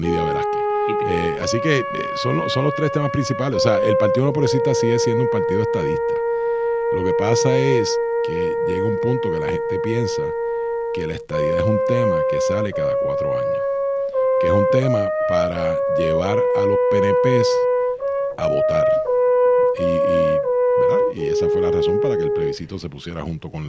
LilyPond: \new Staff \with { instrumentName = "horn" } { \time 4/4 \tempo 4 = 85 gis'2 cis''2~ | cis''4 c''4 ais'2~ | ais'1~ | ais'1 |
c''2 cis''2 | c''4 dis''4 cis''4 b'4~ | b'4. cis''8 dis''4 b'4 | cis''4 b'4 gis'2 | }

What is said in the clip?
Nidia Velázquez. Eh, así que eh, son, son los tres temas principales. O sea, el Partido No Progresista sigue siendo un partido estadista. Lo que pasa es que llega un punto que la gente piensa que la estadidad es un tema que sale cada cuatro años, que es un tema para llevar a los PNPs a votar. Y, ¿verdad? y esa fue la razón para que el plebiscito se pusiera junto con